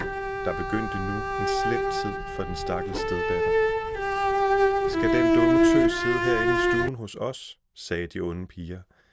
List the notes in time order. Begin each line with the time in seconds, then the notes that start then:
0.00 G4
2.97 A4
3.95 G4
4.92 E4
5.89 F4